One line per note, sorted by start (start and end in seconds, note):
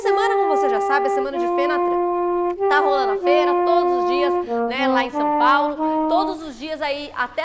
0.00 1.26 G4
1.28 2.55 F4
2.55 3.18 G4
3.18 4.44 F4
4.44 4.75 A#3
4.75 5.07 C4
5.10 5.73 D4
5.74 6.37 D#4